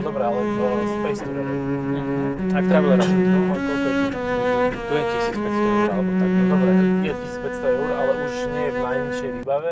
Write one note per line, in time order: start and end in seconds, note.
0.00 1.18 G#3
1.24 2.37 C#3
2.37 3.55 F#3
3.55 4.12 C#4
4.12 4.71 B3
4.74 5.33 A#3
5.34 5.90 G#3
5.90 7.07 F#3
7.09 9.43 B3